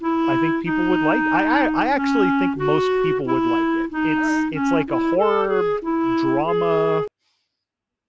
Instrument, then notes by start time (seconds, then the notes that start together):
clarinet
0.00 E4
0.63 D#4
1.94 C#4
2.56 F#4
3.24 E4
3.89 D#4
4.51 C#4
4.88 E4
5.17 A4
5.47 G#4
5.82 E4
6.44 G#4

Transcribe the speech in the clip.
I think people would like I I, I actually think most people would like it. It's right. it's like a horror drama